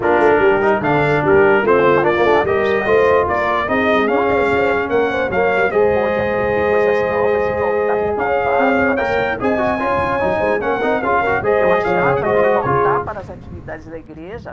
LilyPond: <<
  \new Staff \with { instrumentName = "trumpet" } { \time 4/4 \tempo 4 = 147 ais'2 f''4 ais'4 | c''4 d''4 dis''2 | d''4 dis''4 f''2 | fis''4 f''4 dis''2~ |
dis''1 | f''2 g''4 gis''4~ | gis''2 fis''4 f''4 | dis''4 f''8. fis''16 dis''4 cis''4 | }
  \new Staff \with { instrumentName = "horn" } { \time 4/4 f'4 g'4 a'4 g'4 | f'2 ais'4 c''4 | ais'4 gis'2. | ais'8 c''8 cis''4 c''2~ |
c''1 | cis''2. dis''4 | cis''4. c''8 ais'4 gis'8 ais'8 | c''4 cis''4 c''4 gis'4 | }
  \new Staff \with { instrumentName = "trombone" } { \time 4/4 d'4. dis'8 d'2 | c'4 d'16 ais16 d'8 g'4 f'4~ | f'4 dis'4 cis'2~ | cis'4 ais4 gis'2~ |
gis'1~ | gis'2 ais'4 gis'8 fis'8 | f'4 dis'4 cis'8 dis'8 f'8 fis'8 | gis'2 fis'16 f'16 fis'8 f'4 | }
  \new Staff \with { instrumentName = "tuba" } { \time 4/4 ais8 a8 g4 d4 g4 | a4 ais8 a8 g4 a4 | ais4 c'4 cis'2 | ais4 fis4 gis2~ |
gis1 | cis'4 c'4 ais4 c'4 | cis'4 fis8 gis8 ais8 c'8 cis'4 | gis8 fis8 f8 cis8 gis4 cis4 | }
>>